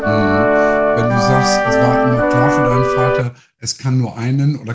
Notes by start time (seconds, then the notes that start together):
0.00 D3 A3 F#4 D5
1.08 G3 B3 G4
1.63 A3 C4
2.16 B3 D4 F#4
2.69 G4 B4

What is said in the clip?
Mhm. Wenn du sagst, es war immer klar für deinen Vater, es kann nur einen oder